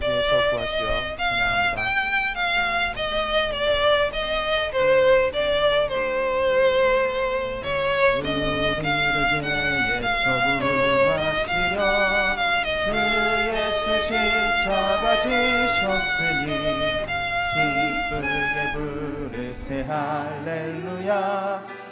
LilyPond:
\new Staff \with { instrumentName = "violin" } { \time 4/4 \tempo 4 = 102 d''4 dis''4 f''4 g''4 | f''4 dis''4 d''4 dis''4 | c''4 d''4 c''2~ | c''4 cis''4 dis''4 f''4 |
fis''4 f''4 cis''4 dis''8 f''8 | fis''4 f''8 dis''8 f''4 dis''4 | f''4 dis''4 f''4 fis''4 | dis''4 f''2 gis''4 | }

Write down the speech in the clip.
우리를 죄에서 구하시려 찬양합니다. 우리를 죄에서 구하시려 주 예수 십자가 지셨으니 기쁘게 부르세 할렐루야